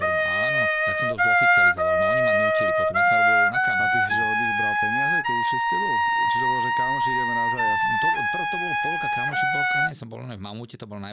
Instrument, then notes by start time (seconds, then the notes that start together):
trumpet
0.00 D#5
1.17 F5
1.77 D#5
2.93 F5
3.52 F#5
4.09 G#5
5.24 A#5
7.57 A5
8.15 G#5
9.32 F#5